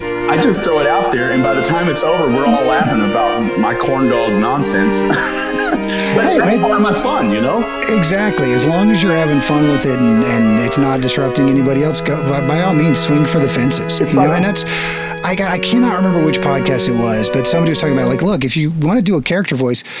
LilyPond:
<<
  \new Staff \with { instrumentName = "violin" } { \time 4/4 \tempo 4 = 105 ais'4 d''4 f''4 d''4 | dis''4 d''4 c''2 | ais'4 dis''2.~ | dis''4~ dis''16 e''4 fis''4 gis''8.~ |
gis''8. fis''8 e''2 dis''8.~ | dis''16 e''2.~ e''8.~ | e''4 gis''2 cis''4~ | cis''2 d''4 cis''4 | }
  \new Staff \with { instrumentName = "violin" } { \time 4/4 f'4 ais'4 c''4. ais'8~ | ais'8 a'8 ais'2 gis'4 | g'4. gis'8 ais'4 gis'4~ | gis'16 c''4 cis''4 b'4. cis''16~ |
cis''16 dis''4 cis''2 b'8.~ | b'1~ | b'2. ais'4~ | ais'2 b'4 ais'4 | }
  \new Staff \with { instrumentName = "viola" } { \time 4/4 d'4 f'2. | dis'4 f'2. | d'4 dis'4. cis'8 c'4 | gis'2~ gis'16 fis'4 e'8.~ |
e'16 dis'4 gis'4 g'4 fis'8.~ | fis'16 gis'2.~ gis'8.~ | gis'2. fis'4~ | fis'1 | }
  \new Staff \with { instrumentName = "cello" } { \time 4/4 ais,4 ais4 a4 ais4 | c'4 d'8 dis'8 f'2 | g4 c'4 g4 gis4~ | gis4~ gis16 cis'4 dis'4 e'8.~ |
e'16 c'4 cis'8 b8 ais4 b8.~ | b16 e2.~ e8.~ | e2. fis4~ | fis2 b4 fis4 | }
>>